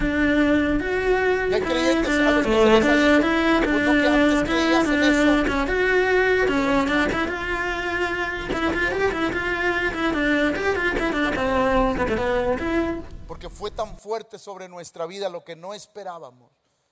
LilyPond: \new Staff \with { instrumentName = "cello" } { \time 4/4 \tempo 4 = 148 d'2 fis'2 | e'4 d'4 a4 d'4 | e'4 d'2 e'4 | d'4. cis'8 fis'2 |
cis'4 d'8 e'8 f'2~ | f'4 e'8 f'8 g'8 e'8 f'4~ | f'8 e'8 d'4 g'8 f'8 e'8 d'8 | c'4. b16 a16 b4 e'4 | }